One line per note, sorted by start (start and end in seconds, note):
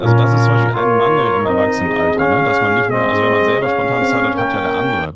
0.00 0.74 A#2
0.00 0.72 C#4
0.00 0.72 F4
0.00 0.75 A#4
0.72 1.46 A#3
0.72 1.43 F4
0.72 1.81 A#4
0.72 1.47 C#5
1.43 2.18 C4
1.43 2.16 D#4
1.43 2.18 D#5
1.83 4.35 G#4
2.18 2.90 C#4
2.18 2.87 C#4
2.18 2.90 F5
2.87 3.59 G#3
2.87 3.62 C4
2.87 3.62 D#5
3.62 5.05 C#4
3.62 3.98 C#4
3.62 4.34 F5
3.99 4.34 C4
4.34 5.05 A#3
4.34 5.05 A#4
4.34 5.05 G5